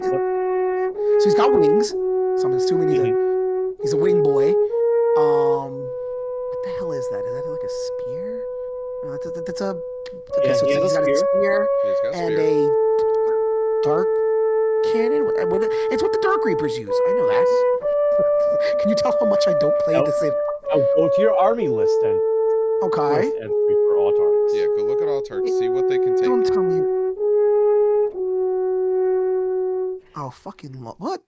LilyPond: \new Staff \with { instrumentName = "horn" } { \time 4/4 \tempo 4 = 64 fis'4 gis'4 fis'2 | gis'4 ais'4 b'2~ | b'2. cis''4~ | cis''4 a'2.~ |
a'2 b'4 d''4~ | d''2 cis''4 a'4~ | a'4 gis'2 fis'4~ | fis'4 gis'4 fis'2 | }